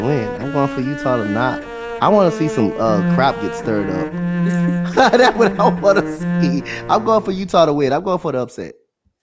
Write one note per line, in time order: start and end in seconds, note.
0.00 0.41 B3
0.43 0.83 C#4
0.83 1.62 D4
1.62 2.02 A#3
2.04 2.85 A3
2.87 3.24 F3
3.24 3.63 A#3
3.63 4.12 D#3
4.12 4.93 F3
4.96 5.15 A#3
5.15 5.35 A3
5.36 5.56 G3
5.57 5.77 F3
5.79 6.19 D#3
6.19 6.58 F3
6.58 7.39 A#2